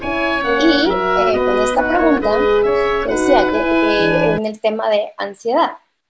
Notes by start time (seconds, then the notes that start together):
0.00 C#4 E4 C#5 G#5
0.41 A#3 C#4 F#5
0.85 F#3 F#4 A#4 E5
1.32 B3 B4 D#5
1.72 D#4 F#4 B4
1.98 A#3 C#5
2.18 G#3 G#4 B4 D#5
2.62 C#4 C#5 E5
3.08 D#4 F#4 B4 F#5
3.52 E4 G#5
3.97 E3 D4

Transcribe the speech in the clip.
Y eh, con esta pregunta, que decía que, que en el tema de ansiedad,